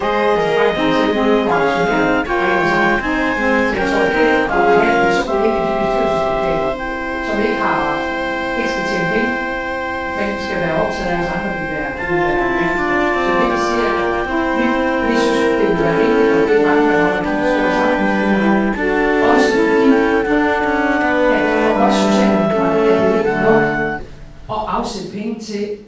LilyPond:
<<
  \new Staff \with { instrumentName = "clarinet" } { \time 4/4 \tempo 4 = 80 dis''2 f''4 g''4 | gis''4 g''4 f''4 e''4~ | e''4 g''2.~ | g''1 |
a''2 g''2~ | g''2 fis''4 g''4~ | g''4 a''4. g''8 fis''4~ | fis''4 e''2 fis''4 | }
  \new Staff \with { instrumentName = "viola" } { \time 4/4 c''8 ais'8 gis'2 cis''4 | c''4 ais'4 gis'8 ais'8 c''4~ | c''1~ | c''1~ |
c''4 d''2 c''4 | ais'4 a'2 b'4~ | b'4 a'2. | b'2 a'2 | }
  \new Staff \with { instrumentName = "saxophone" } { \time 4/4 gis'4 dis'8 c'8 cis'8 dis'8 f'4 | dis'8 c'8 cis'8 dis'8 f'4 g'4~ | g'4 e'2.~ | e'1 |
f'2. e'4~ | e'2 d'2~ | d'8 e'8 fis'4 e'4 d'4~ | d'2 cis'4 a4 | }
  \new Staff \with { instrumentName = "cello" } { \time 4/4 gis8 ais8 c'8 gis8 cis'8 c'8 ais8 gis8 | c'8 gis8 ais8 c'8 cis'4 c'4~ | c'1~ | c'1 |
f'8 e'8 d'8 c'8 ais4 c'4~ | c'4 cis'4 d'4 b4 | g4 d'4 cis'4 d'8 cis'8 | b8 a8 g4 a4 d4 | }
>>